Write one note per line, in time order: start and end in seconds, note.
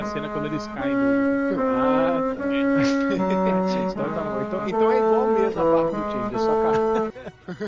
0.00 0.78 G#3
0.78 1.56 C#4
1.56 2.35 C4
2.38 3.17 C#4
3.17 3.94 F#3
3.94 4.70 G#3
4.70 5.49 A3
5.55 5.91 E3
5.91 6.31 G#3
6.32 7.10 A3